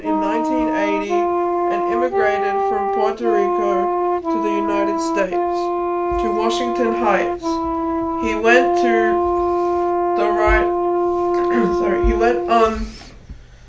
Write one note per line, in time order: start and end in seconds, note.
0.00 1.05 D#4
1.05 2.08 F4
2.08 3.13 G4
3.18 4.20 F4
4.20 5.25 E4
5.26 7.36 F4
7.37 8.42 E4
8.42 12.63 F4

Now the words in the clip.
in 1980 and immigrated from Puerto Rico to the United States to Washington Heights. He went to the right. sorry, he went on